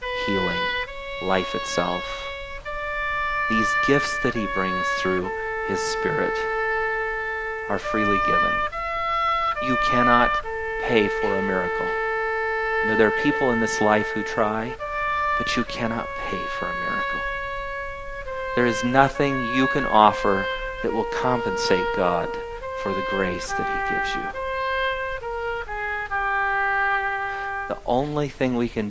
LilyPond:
\new Staff \with { instrumentName = "oboe" } { \time 4/4 \tempo 4 = 69 b'4 cis''2 d''4~ | d''4 cis''4 a'2~ | a'4 d''4 e''4 d''4 | a'1~ |
a'4 d''4 cis''2~ | cis''4 c''4 cis''4 c''4 | ais'2 c''4 g'4 | c''4 ais'8 gis'8 g'2 | }